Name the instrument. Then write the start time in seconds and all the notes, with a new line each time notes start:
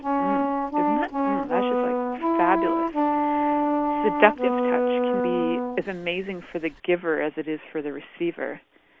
saxophone
0.00 C#4
0.70 D4
1.09 C#4
1.47 B3
2.18 E4
2.90 D4
4.35 B3